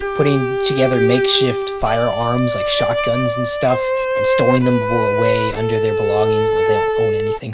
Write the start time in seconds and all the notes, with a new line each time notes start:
0.00 G4
1.86 D5
3.68 C5
4.61 B4
5.55 A4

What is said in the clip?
putting together makeshift firearms like shotguns and stuff, and stowing them away under their belongings. Well, they don't own anything.